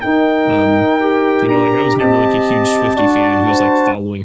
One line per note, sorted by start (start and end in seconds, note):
0.00 1.00 D#4
0.00 1.48 D#4
0.00 1.97 A#4
0.00 1.48 G5
1.00 2.96 G4
1.48 1.97 D4
1.48 1.97 A#5
1.97 2.97 C4
1.97 2.95 D#5
1.97 3.95 A5
2.95 3.95 D4
2.95 3.94 F#4
2.95 3.45 D5
3.47 3.95 C5